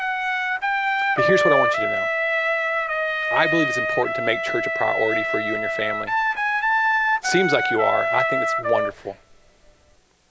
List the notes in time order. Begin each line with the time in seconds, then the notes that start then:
0.00 F#5
0.61 G5
1.16 D5
1.73 E5
2.88 D#5
4.04 E5
6.06 A5
6.35 G#5
6.62 A5
7.23 F#5
7.78 E5
8.63 D5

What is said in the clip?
But here's what I want you to know I believe it's important to make church a priority for you and your family. Seems like you are. I think that's wonderful.